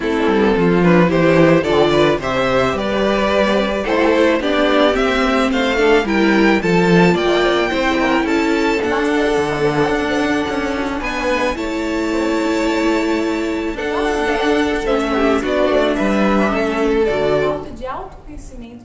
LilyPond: <<
  \new Staff \with { instrumentName = "violin" } { \time 4/4 \tempo 4 = 109 a'4. b'8 c''4 d''4 | e''4 d''2 c''4 | d''4 e''4 f''4 g''4 | a''4 g''2 a''4 |
fis''1 | gis''4 a''2.~ | a''4 fis''2 e''4 | d''4 e''2 d''4 | }
  \new Staff \with { instrumentName = "violin" } { \time 4/4 e'4 f'4 g'4 a'8 b'8 | c''4 b'2 a'4 | g'2 c''8 a'8 ais'4 | a'4 d''4 c''8 ais'8 a'4~ |
a'1 | b'4 cis''2.~ | cis''4 a'2~ a'8 g'8 | fis'4 b'4 a'2 | }
  \new Staff \with { instrumentName = "viola" } { \time 4/4 c'4. d'8 e'4 f'4 | g'2. e'4 | d'4 c'4. d'8 e'4 | f'2 e'2 |
d'1~ | d'4 e'2.~ | e'4 d'2 cis'4 | d'2 cis'4 fis'4 | }
  \new Staff \with { instrumentName = "cello" } { \time 4/4 a8 g8 f4 e4 d4 | c4 g2 a4 | b4 c'4 a4 g4 | f4 ais4 c'4 cis'4 |
d'4 d4 d'4 cis'4 | b4 a2.~ | a4 d'2 a4 | b8 a8 g4 a4 d4 | }
>>